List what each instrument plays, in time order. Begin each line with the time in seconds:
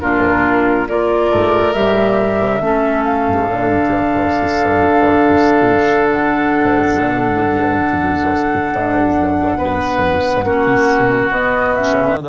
0.00 bassoon A#2, clarinet D4, oboe F4, flute A#4
0.88 bassoon A#3, clarinet F4, oboe A#4, flute D5
1.30 bassoon A3
1.72 bassoon G3, clarinet G4, flute E5
2.60 bassoon A3, clarinet C#4, oboe A4
3.04 flute F5
3.51 bassoon D3, clarinet D4
6.11 flute F#5
8.72 bassoon D4
9.57 bassoon B3, oboe B4
10.43 bassoon A#3, clarinet C#4, oboe F#4
11.30 bassoon B3, clarinet B3, flute D#5
11.75 clarinet C#4, flute E5